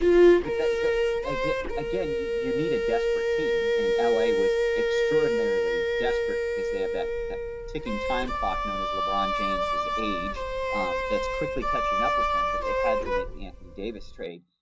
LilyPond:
\new Staff \with { instrumentName = "viola" } { \time 4/4 \tempo 4 = 145 f'4 ais'2 c''4 | ais'1~ | ais'1~ | ais'1~ |
ais'2. c''4 | d''1~ | d''4 c''2. | d''2~ d''8 c''4 b'8 | }